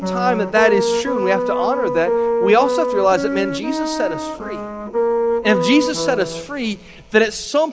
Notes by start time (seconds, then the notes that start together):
0.00 F#3
0.53 A#3
1.04 B3
2.04 A#3
2.54 B3
3.10 C#4
3.61 D#4
4.38 G#3
4.92 A#3
5.42 B3
5.92 E3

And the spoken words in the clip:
time that that is true, and we have to honor that, we also have to realize that, man, Jesus set us free. And if Jesus set us free, then at some